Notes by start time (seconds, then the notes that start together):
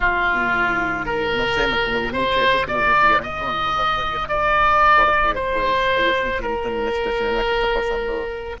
0.00 F4
1.05 A#4
2.12 C5
2.68 D5
3.22 D#5
4.28 D5
5.35 C5
6.42 A#4